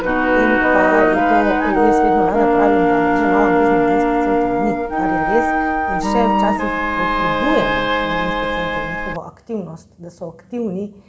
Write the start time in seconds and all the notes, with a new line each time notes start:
0.00 B2 D#4 F#4 B4
0.60 B3 D#5
0.89 A#3
1.13 G#3 B4 F5
1.47 F#5
1.60 G#5
1.73 D#3 A#4 F#5
2.31 A#3 D4 F5
4.84 D#4 G5
4.90 D#4
6.01 G3 A#5
6.56 G#3 C5 G#5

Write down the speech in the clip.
In pa je to, jaz vedno rada pravim, da mreže imamo brez mladinskih centrov, ni, kar je res. In še včasih potrebujemo mladinske centre, njihovo aktivnost, da so aktivni